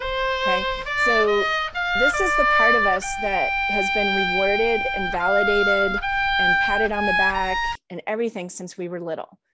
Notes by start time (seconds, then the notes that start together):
0.00 C5
0.85 D5
1.26 D#5
1.74 F5
2.12 D5
3.01 G5
5.19 F5
6.01 G5
6.92 G#5
7.33 A#5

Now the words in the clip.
Okay. So this is the part of us that has been rewarded and validated and patted on the back and everything since we were little.